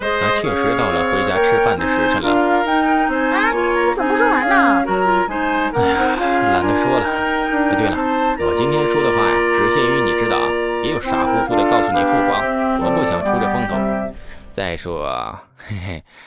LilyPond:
<<
  \new Staff \with { instrumentName = "flute" } { \time 4/4 \tempo 4 = 136 dis''4 f''2 g''4 | gis''4 f''4 g''4 gis''4~ | gis''8 ais''8 gis''4 f''4 ais''4 | gis''4 fis''4 f''4 gis''4 |
g''2 a''4 ais''4~ | ais''1~ | ais''4 g''4 f''2 | e''4 d''2 e''4 | }
  \new Staff \with { instrumentName = "oboe" } { \time 4/4 c''4 cis''2. | c''4 ais'2 c''4 | cis''4 gis'2 ais'4 | c''4 ais'4 gis'4 ais'4~ |
ais'2 c''4 d''4~ | d''1~ | d''4 c''8 ais'8 a'4 g'4~ | g'4 a'4 g'2 | }
  \new Staff \with { instrumentName = "clarinet" } { \time 4/4 gis'2. ais'4 | dis'4 f'4 dis'2 | f'4 dis'4 cis'4 fis'8 f'8 | dis'4 cis'8 dis'8 f'2 |
dis'2. f'4~ | f'1~ | f'4 e'4 f'4 d'4 | c'4.~ c'16 a16 b4 g4 | }
  \new Staff \with { instrumentName = "bassoon" } { \time 4/4 gis4 cis'4 c'4 ais4 | c'4 d'4 dis'4 c'4 | ais4 c'4 cis'4 fis4 | gis4 ais8 c'8 cis'4 d'4 |
dis'4 d'4 c'4 ais4~ | ais1~ | ais4 c'4 d'4 b4 | c'4 f4 g4 c4 | }
>>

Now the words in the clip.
那确实到了回家吃饭的时辰了。哎，你怎么不说完呢？哎呀，懒得说了。哎，对了，我今天说的话呀，只限于你知道啊，别又傻乎乎的告诉你父皇，我不想出这风头。再说，嘿嘿，